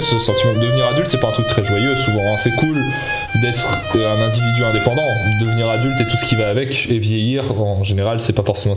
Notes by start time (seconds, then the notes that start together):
0.00 A#4
0.27 C5
0.54 D5
1.09 D#5
1.63 F5
2.17 G5
2.73 G#5
3.28 G5
3.55 F5
3.82 D#5
4.38 F5
4.89 G5
5.45 F5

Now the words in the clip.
Ce sentiment de devenir adulte, c'est pas un truc très joyeux souvent. hein. C'est cool d'être un individu indépendant. Devenir adulte et tout ce qui va avec et vieillir, en général, c'est pas forcément